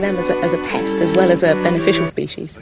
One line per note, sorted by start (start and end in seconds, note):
0.00 0.68 B3
0.00 0.70 D4
0.00 0.71 F#4
0.00 0.70 B4
0.68 1.38 G3
0.68 1.42 C#4
0.68 1.41 E4
0.68 1.39 A4
1.41 1.76 F#3
1.41 1.74 D4
1.41 1.75 F#4
1.41 1.77 B4
1.74 2.10 E3
1.74 2.09 E4
1.74 2.10 G4
1.74 2.10 C#5